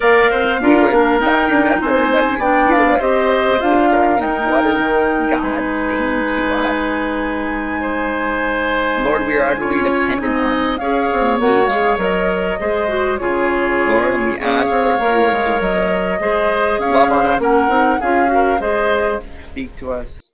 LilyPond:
<<
  \new Staff \with { instrumentName = "flute" } { \time 4/4 \tempo 4 = 100 f''2 g''4 gis''4 | g''8 f''8 dis''4 f''4 g''4~ | g''4 gis''2.~ | gis''1~ |
gis''2 f''4 fis''8 f''8 | dis''2 cis''2 | f''2 dis''2 | f''4 fis''4 f''4 dis''4 | }
  \new Staff \with { instrumentName = "oboe" } { \time 4/4 d''8 c''8 ais'2 c''4 | d''4 c''4. ais'4.~ | ais'4 b'2.~ | b'4 c''2. |
cis''4 dis''4 cis''2~ | cis''4 c''4 gis'2 | cis''2. c''4 | cis''8 c''8 ais'4 gis'8 ais'8 c''4 | }
  \new Staff \with { instrumentName = "clarinet" } { \time 4/4 ais'4 f'8 d'8 dis'2 | d'4 g'4 f'4 dis'4~ | dis'1~ | dis'1 |
f'4 dis'4 gis'4 fis'8 gis'8 | ais'4 gis'8 fis'8 f'2 | gis'4 ais'2 gis'4~ | gis'4 cis'8 dis'8 f'8 fis'8 gis'4 | }
  \new Staff \with { instrumentName = "bassoon" } { \time 4/4 ais8 c'8 d'8 ais8 dis'8 d'8 c'4 | b4 c'4 d'4 dis'4 | dis4 gis2.~ | gis1 |
cis'4 c'4 cis'8 c'8 ais8 gis8 | fis4 gis4 cis2 | cis'8 c'8 ais8 gis8 fis4 gis4 | cis'4 ais8 c'8 cis'4 gis4 | }
>>